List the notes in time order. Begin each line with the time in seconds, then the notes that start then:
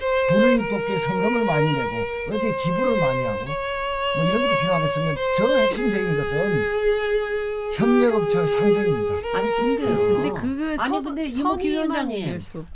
0.00 C5
0.57 A#4
2.31 C5
3.46 C#5
5.16 C5
5.76 G#4
7.79 G4
8.09 G#4
9.22 A#4
9.80 G#4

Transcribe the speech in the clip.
불의 돕게 성금을 많이 내고 어디에 기부를 많이 하고 뭐 이런 것도 필요하겠으면 저 핵심적인 것은 협력업체의 상생입니다. 아니 그런데요. 근데 그 아니 선- 근데 이모 선의만 위원장님 낼수 없죠.